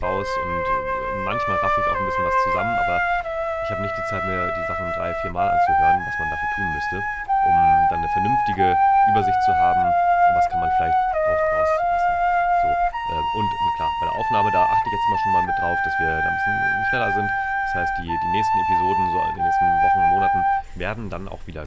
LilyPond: \new Staff \with { instrumentName = "flute" } { \time 4/4 \tempo 4 = 93 c''2 d''4 c''4 | f''4 e''2.~ | e''16 f''8 g''8 gis''2 g''8.~ | g''16 gis''4 g''4 fis''4 f''8.~ |
f''16 fis''4 dis''4 f''4.~ f''16 | ais''2 a''4 ais''8 a''8 | g''1 | a''2 g''2 | }